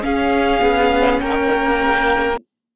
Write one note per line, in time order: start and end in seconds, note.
0.00 2.35 C#4
0.00 0.61 C#4
0.00 1.22 G#4
0.00 1.19 F5
0.61 1.20 B3
1.19 2.37 A#3
1.19 2.37 A#4
1.19 2.37 G5